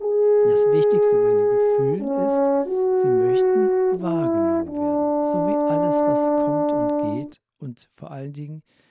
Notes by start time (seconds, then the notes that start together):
0.00 G#4
1.99 C#4
2.65 F#4
3.99 E4
4.66 D4